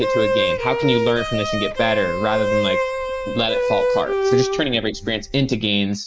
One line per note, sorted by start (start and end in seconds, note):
0.00 0.58 C5
0.58 1.15 A#4
1.15 1.74 D#5
1.75 3.47 C5
3.47 4.06 B4
4.06 4.64 G4